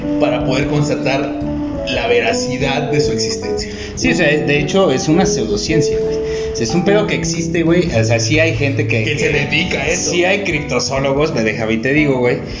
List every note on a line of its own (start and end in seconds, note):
0.00 1.70 D4
1.70 2.27 C#4
2.30 2.86 B3
2.86 3.42 A3
3.42 3.98 G#3
4.01 4.55 E3
4.55 5.09 F#3
5.09 5.66 G#3
5.68 6.81 A3
6.81 7.93 E3
7.93 9.06 A2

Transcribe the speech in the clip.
para poder constatar la veracidad de su existencia. Sí, o sea, de hecho es una pseudociencia, güey. es un pedo que existe, güey. O sea, sí hay gente que... Que, se dedica a eso. Sí hay criptozoólogos, me deja y te digo, güey.